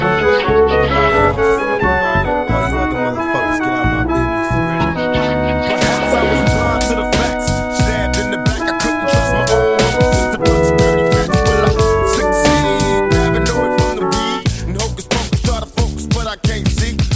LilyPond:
<<
  \new Staff \with { instrumentName = "trumpet" } { \time 4/4 \tempo 4 = 133 fis''4 cis''8 dis''8 e''4 fis''8 gis''8 | a''4 fis''2 gis''4 | fis''4 gis''2 fis''4~ | fis''1~ |
fis''2. gis''4~ | gis''4 fis''2 e''4~ | e''4 d''4 cis''4 d''4 | b'2. a'4 | }
  \new Staff \with { instrumentName = "horn" } { \time 4/4 cis''8 b'8 a'4 gis'4 a'8 b'8 | cis''4 b'2.~ | b'1~ | b'1~ |
b'1 | cis''2 b'8 fis'8 gis'4~ | gis'4 a'2. | g'2 fis'2 | }
  \new Staff \with { instrumentName = "trombone" } { \time 4/4 a'8 gis'8 fis'4 e'8 d'8 cis'4 | fis'8 e'8 d'8 e'8 fis'8 dis'8 e'4 | fis'4 e'2 dis'4~ | dis'1~ |
dis'2. e'4~ | e'2 dis'4 b4~ | b4 fis'4 e'4 d'4~ | d'4 e'4 d'4 cis'4 | }
  \new Staff \with { instrumentName = "tuba" } { \time 4/4 fis8 gis8 a8 b8 cis'8 b8 a8 gis8 | fis4 b8 cis'8 dis'8 b8 e'8 dis'8~ | dis'4 e'4 e4 b4~ | b1~ |
b2. e'8 dis'8 | cis'8 b8 a4 b4 e4~ | e4 fis8 gis8 a8 g8 fis8 d8 | g4 e4 b4 fis4 | }
>>